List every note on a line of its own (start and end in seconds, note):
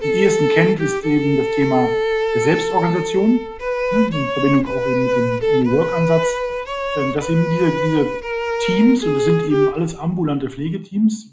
0.00 0.77 A4
0.79 1.02 G4
1.02 3.59 A4
3.59 4.10 B4
4.11 4.63 C#5
4.65 5.40 B4
5.40 5.64 A4
5.64 6.65 B4
6.65 7.17 C#5
7.20 8.21 B4
8.21 8.98 A#4
9.00 9.49 G#4
9.49 9.75 G4